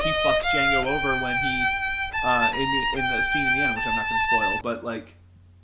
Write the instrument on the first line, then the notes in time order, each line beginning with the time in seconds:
violin
0.00 D#5
0.42 F5
0.85 G5
2.12 A5
2.53 A#5
2.95 G5
3.76 A5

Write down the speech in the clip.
He fucks Django over when he uh, in the in the scene in the end which I'm not going to spoil but like